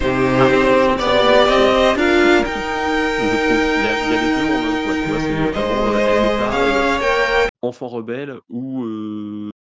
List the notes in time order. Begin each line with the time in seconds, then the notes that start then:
0.00 C3 D#4 G4 C5
0.50 C4
0.97 B3 G4 D5
1.47 C4 D#5
1.74 C5
1.95 D4 F4 A#4 F5
2.44 D#4 G5
5.05 D#3
5.53 G#3 C5 D#5
6.05 G#4
6.50 C#4 C#5 F5
6.99 A#3 A#4 G5